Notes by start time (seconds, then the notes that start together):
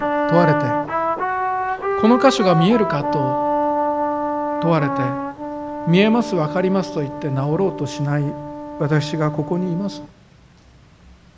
0.00 D4
0.87 E4
1.19 F#4
1.81 G4
2.38 F#4
2.71 E4
3.00 D4
4.75 C#4
5.35 D4